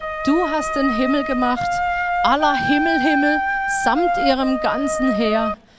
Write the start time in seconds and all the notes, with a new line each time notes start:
0.00 D#5
1.55 F5
2.39 G5
3.95 F5
4.39 D#5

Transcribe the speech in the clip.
Du hast den Himmel gemacht, aller Himmel, Himmel, samt ihrem ganzen Heer,